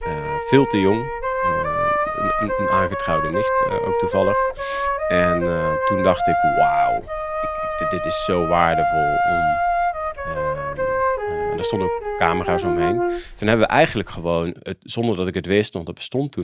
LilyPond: \new Staff \with { instrumentName = "flute" } { \time 4/4 \tempo 4 = 145 ais'2. c''4 | d''4 dis''4 c''4 cis''4 | c''4 ais'4 c''4 cis''4 | dis''4 c''2 f''4~ |
f''4 dis''2.~ | dis''4 f''2. | dis''8 cis''8 c''8 cis''8 c''4 gis'4 | ais'4 gis'4 g'8 f'4. | }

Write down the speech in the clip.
veel te jong. Een, een, een, aangetrouwde nicht, ook toevallig. En toen dacht ik, wauw, ik, dit is zo waardevol om. Um, en daar stonden ook camera's omheen. Toen hebben we eigenlijk gewoon, het, zonder dat ik het wist, want dat bestond toen